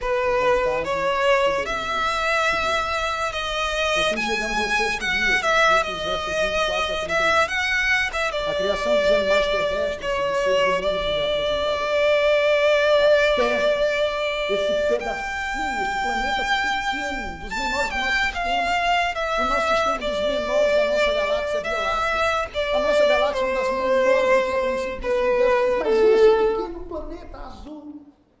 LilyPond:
\new Staff \with { instrumentName = "violin" } { \time 4/4 \tempo 4 = 72 b'4 cis''4 e''2 | dis''4 gis''4 fis''8 e''8 dis''4~ | dis''8 e''8 fis''8. e''16 d''2 | cis''4 d''2.~ |
d''2 g''2~ | g''4 a''8 g''8 f''4 e''4 | d''2 e''4 d''4 | c''2 b'4 a'4 | }